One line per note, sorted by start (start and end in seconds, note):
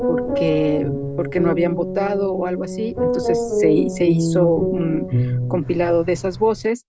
0.00 0.27 B3
0.28 0.82 C#4
0.82 1.35 C#3
1.35 2.96 F#3
2.97 3.23 B3
3.23 3.49 A#3
3.49 3.75 G#3
3.75 4.02 F#3
4.02 4.55 E3
4.58 5.11 F#3
5.11 5.64 B2